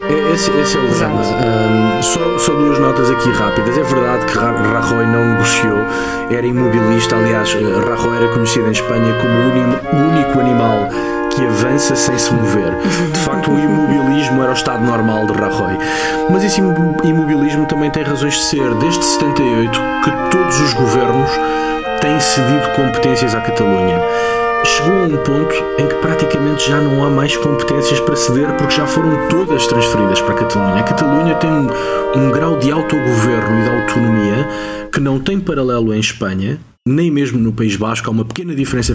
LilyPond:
<<
  \new Staff \with { instrumentName = "flute" } { \time 4/4 \tempo 4 = 55 d''4 f''4 d''4 c''4 | ais'2 c''4 cis''4 | dis''4 f''4 gis''2 | g''1~ |
g''8 gis''8 ais''4 gis''4 g''4 | fis''8 f''2~ f''8 dis''4~ | dis''4 d''4 c''4 d''4 | dis''4 d''4 c''2 | }
  \new Staff \with { instrumentName = "oboe" } { \time 4/4 ais'4 c''4. ais'4 a'8 | f'2 a'4 ais'4 | c''4 cis''8 b'8 ais'2~ | ais'1~ |
ais'2 c''8 d''8 dis''4~ | dis''2 d''4 ais'4~ | ais'2 g'8 a'8 ais'4~ | ais'2 gis'2 | }
  \new Staff \with { instrumentName = "clarinet" } { \time 4/4 g'4 f'2~ f'8. dis'16 | cis'2 f'2 | fis'4 gis'4 f'2 | dis'1~ |
dis'4 f'4 dis'8 f'8 g'8 dis'8 | c''4 ais'4. gis'8 g'4~ | g'4 f'4 dis'4 f'4 | ais4 g'4 dis'2 | }
  \new Staff \with { instrumentName = "bassoon" } { \time 4/4 g4 a4 ais4 f4 | ais,2 f4 ais4 | gis8 fis8 cis'4 d'2 | dis'2 dis2 |
dis'4 d'4 c'4 ais4 | a4 ais2 dis4~ | dis4 ais4 c'4 ais8 gis8 | g8 f8 dis4 gis2 | }
>>